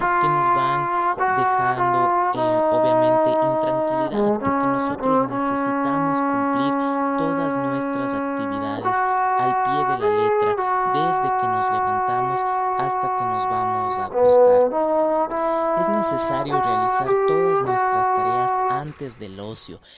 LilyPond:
\new Staff \with { instrumentName = "trombone" } { \time 4/4 \tempo 4 = 102 f'2 fis'4 f'4 | dis'2. gis8 cis'8~ | cis'8 c'8 cis'2.~ | cis'2. fis'4~ |
fis'4 gis'4 fis'2~ | fis'1 | b4 dis'4 e'2 | fis'4 g'4 fis'2 | }